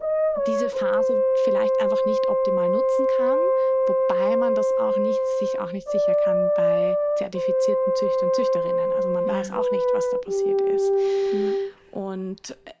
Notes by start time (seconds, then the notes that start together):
0.00 D#5
0.35 C#5
0.73 C5
5.86 D5
7.33 C5
9.53 B4
10.26 G4